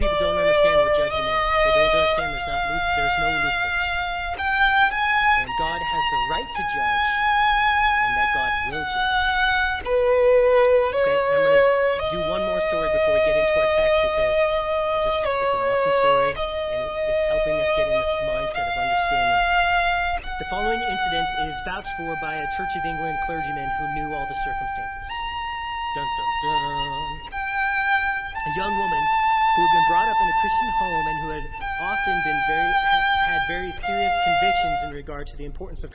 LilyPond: \new Staff \with { instrumentName = "violin" } { \time 4/4 \tempo 4 = 55 d''4 dis''4 f''2 | g''8 gis''8 ais''4 gis''2 | fis''4 b'4 cis''4 dis''4~ | dis''2 cis''4 dis''4~ |
dis''4 f''4. fis''4. | g''2. ais''4~ | ais''4 g''4 a''2~ | a''4 g''2 f''4 | }